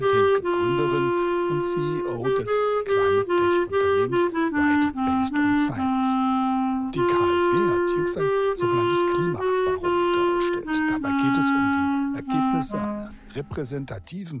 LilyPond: \new Staff \with { instrumentName = "clarinet" } { \time 4/4 \tempo 4 = 147 g'4 f'2.~ | f'4. g'8 gis'4 g'4 | f'4 g'4 f'8 e'8 d'4 | c'4 d'4 c'2~ |
c'4 f'2. | g'4 f'2 fis'4 | f'2 dis'4 cis'4~ | cis'2 c'4 gis4 | }